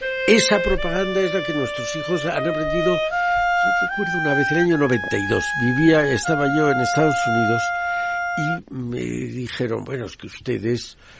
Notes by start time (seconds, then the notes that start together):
0.01 C5
0.77 D5
2.33 D#5
3.10 F5
3.88 G5
4.68 G#5
6.23 F5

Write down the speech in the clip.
Esa propaganda es la que nuestros hijos han aprendido. Yo recuerdo una vez, el año 92, vivía, estaba yo en Estados Unidos y me dijeron, bueno, es que ustedes,